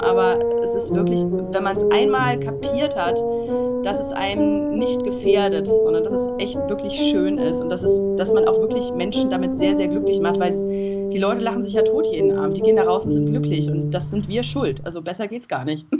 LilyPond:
\new Staff \with { instrumentName = "tuba" } { \time 4/4 \tempo 4 = 138 ais2 f4 fis4 | gis4 cis4 cis'4 ais4 | b4 cis'4 d'4 b4 | g4 a4 b4 cis'4 |
d'4 b4 g4 a4 | b4 c'4 d'4 g4~ | g2. a4 | g4 a4 d2 | }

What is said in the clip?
Aber es ist wirklich, wenn man es einmal kapiert hat, dass es einem nicht gefährdet, sondern dass es echt wirklich schön ist und dass, es, dass man auch wirklich Menschen damit sehr, sehr glücklich macht, weil die Leute lachen sich ja tot jeden Abend. Die gehen da raus und sind glücklich und das sind wir schuld. Also besser geht's gar nicht.